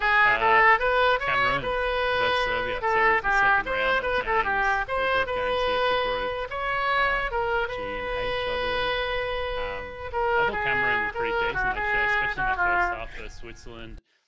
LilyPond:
\new Staff \with { instrumentName = "oboe" } { \time 4/4 \tempo 4 = 148 gis'4 a'4 b'4 cis''4 | b'2. a'4 | g'4 c''4 b'8 a'8 g'4 | c''4 b'2. |
cis''2 ais'4 b'4~ | b'1~ | b'4 ais'4 gis'4. ais'8~ | ais'8 fis'8 gis'4. fis'8 f'4 | }